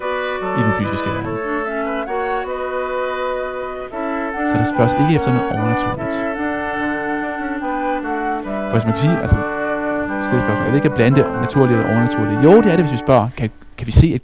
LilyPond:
<<
  \new Staff \with { instrumentName = "flute" } { \time 4/4 \tempo 4 = 146 d''2. cis''4 | e''4 fis''4 dis''2~ | dis''4. e''4 fis''4 g''8~ | g''8 fis''2 e''4 fis''8~ |
fis''2~ fis''8 g''4 fis''8~ | fis''8 e''2 d''4.~ | d''8 b'8 c''4 b'4 c''4 | b'4 a'2. | }
  \new Staff \with { instrumentName = "oboe" } { \time 4/4 b'4 a'4 b'4 a'4~ | a'8 b'8 cis''4 b'2~ | b'4. a'2 b'8~ | b'8 cis''4 d''4 a'4.~ |
a'2~ a'8 b'4 fis'8~ | fis'8 b'4 a'8 g'8 fis'4.~ | fis'8 g'2 fis'8 e'8 fis'8 | g'2 fis'2 | }
  \new Staff \with { instrumentName = "clarinet" } { \time 4/4 fis'2 e'4. d'8 | cis'4 fis'2.~ | fis'4. e'4 d'4.~ | d'8 cis'4 d'4 e'4 d'8~ |
d'1~ | d'4. cis'4 d'4.~ | d'2. c'4 | d'1 | }
  \new Staff \with { instrumentName = "bassoon" } { \time 4/4 b4 fis4 gis4 a4~ | a4 ais4 b2~ | b4. cis'4 d'4 b8~ | b8 ais4 b4 cis'4 d'8~ |
d'8 d4 d'8 cis'8 b4 a8~ | a8 g4 a4 d4.~ | d8 g2~ g8 a4 | b8 c'8 d'2. | }
>>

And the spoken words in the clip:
i den fysiske verden. Så der spørges ikke efter noget overnaturligt. For hvis man kan sige, altså stille spørgsmål, er det ikke at blande det naturlige og overnaturlige? Jo, det er det, hvis vi spørger, kan, kan vi se, at